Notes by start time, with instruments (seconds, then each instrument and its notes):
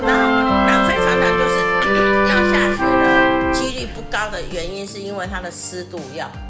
0.00 bassoon A3, clarinet C4, oboe C5 F5
0.44 bassoon G3, oboe E5
0.92 bassoon F3, clarinet A4, oboe D5
1.85 bassoon G3, clarinet G4, oboe B4
2.32 clarinet F4
2.76 bassoon C3, clarinet E4, oboe G4 C5